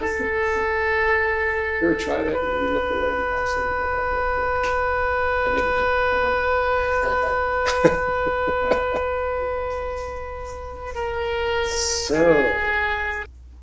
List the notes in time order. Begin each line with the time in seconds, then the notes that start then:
0.00 A4
2.33 B4
10.95 A#4
12.14 G#4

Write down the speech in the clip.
ever try that? You know, you look away and then all of a sudden you're going to real quick. And they would go. so,